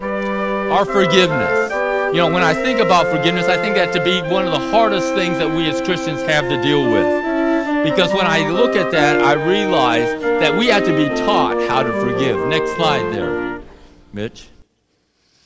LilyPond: <<
  \new Staff \with { instrumentName = "trumpet" } { \time 4/4 \tempo 4 = 141 d''2 e''4 f''4 | g''4 e''2 f''4~ | f''2 g''2~ | g''2. a''4~ |
a''2~ a''8 ais''16 a''16 ais''4 | dis''4 f''4 g''2 | f''4 dis''2 d''4~ | d''4 c''2 ais'4 | }
  \new Staff \with { instrumentName = "horn" } { \time 4/4 b'2 c''2 | d''4 c''2.~ | c''1~ | c''1 |
d''4 e''4 d''2 | c''4 ais'2.~ | ais'8 gis'8 g'4 f'2 | g'2 f'2 | }
  \new Staff \with { instrumentName = "viola" } { \time 4/4 g'2. a'4 | g'4. a'8 ais'4 a'4~ | a'2 e'2~ | e'2. f'4~ |
f'4 e'4 d'8. f'16 g'4~ | g'4 f'4 dis'2 | d'4 dis'4 c'4 ais4~ | ais2 a4 d'4 | }
  \new Staff \with { instrumentName = "bassoon" } { \time 4/4 g2 c'8 b8 a4 | b4 c'2 f4~ | f2 c'2~ | c'2. f'4 |
d'4 cis'4 d'8 c'8 g4 | c'4 d'4 dis'4 dis4 | ais4 c'4 a4 ais8 a8 | g8 f8 dis4 f4 ais,4 | }
>>